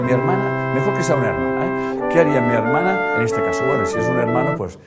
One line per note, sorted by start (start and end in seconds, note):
0.00 1.33 C3
0.00 1.96 E4
0.00 2.64 G4
0.00 1.98 C5
1.36 1.99 C4
1.98 2.64 B3
1.98 3.28 D4
1.98 2.27 D5
2.27 2.60 E5
2.64 3.60 A3
2.64 4.58 A4
2.64 3.29 F5
3.28 3.93 C#4
3.28 3.91 E5
3.60 3.93 G3
3.91 4.27 F3
3.91 4.58 D4
3.91 4.24 D5
4.26 4.58 E3
4.26 4.58 E5